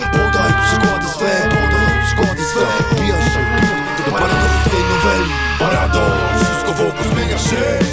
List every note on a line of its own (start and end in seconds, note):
0.00 1.15 G4
1.18 2.36 G#4
2.37 2.96 A#4
2.96 4.13 G#4
4.13 4.70 F#4
4.70 5.28 A#4
5.28 5.57 G#4
5.58 5.87 F#4
5.87 7.05 F4